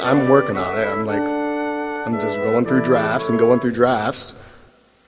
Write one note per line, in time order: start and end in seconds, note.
0.00 0.54 B3
0.00 0.25 F#4
0.00 0.52 B4
0.00 0.53 D5
0.25 0.51 G4
0.53 1.09 C#4
0.53 0.79 F#4
0.53 2.11 A4
0.53 1.06 E5
0.81 1.07 E4
1.07 2.38 D4
1.07 2.11 D4
1.07 2.11 F#5
2.11 2.62 G#3
2.11 2.63 B4
2.11 2.64 E5
2.39 2.65 B3
2.62 3.14 E3
2.62 3.69 E4
2.62 2.88 A4
2.62 3.16 D5
2.88 3.14 G#4
3.14 3.67 A3
3.14 3.67 A4
3.14 3.69 C#5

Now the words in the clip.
I'm working on it. I'm like, I'm just going through drafts and going through drafts.